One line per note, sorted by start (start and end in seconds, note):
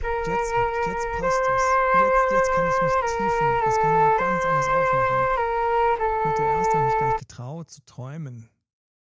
0.02 1.22 A#4
1.22 3.02 C5
3.02 3.61 A#4
3.61 4.18 A4
4.18 5.37 C5
5.37 5.97 A#4
5.98 7.18 A4